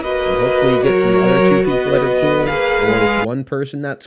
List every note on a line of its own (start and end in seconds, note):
0.00 0.81 A#3
0.00 2.47 F#4
0.00 0.83 B4
0.00 0.83 D#5
0.83 1.64 F#3
0.83 1.64 A#4
0.83 1.64 C#5
1.64 2.45 B3
1.64 3.25 B4
1.64 2.45 D#5
2.45 2.87 A#3
2.45 3.25 G#4
2.45 3.25 F5
2.87 3.25 G#3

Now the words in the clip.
and hopefully you get some other two people that are cool or one person that's